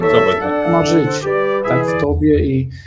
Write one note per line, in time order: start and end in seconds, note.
0.00 0.39 A3
0.00 1.21 A4
0.00 0.40 C#5
0.00 0.40 E5
0.40 0.80 D4
0.40 1.03 D5
0.40 1.22 F#5
0.80 1.22 D3
1.04 1.23 C5
1.21 1.66 G3
1.21 1.62 G4
1.21 2.04 B4
1.21 1.63 D5
1.63 2.04 E3
1.63 2.04 G#4
1.63 1.84 E5
1.86 2.04 D5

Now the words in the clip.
Pracować. No. Ma żyć tak w tobie i